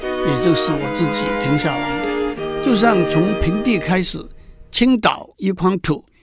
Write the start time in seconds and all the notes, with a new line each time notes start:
0.00 B3 D#4 F#4 D#5
0.39 A#3
0.79 G#3 B4 F5
1.58 A#3 D4 A#4
2.00 G#4
2.35 D#3 A#3 G4 D#5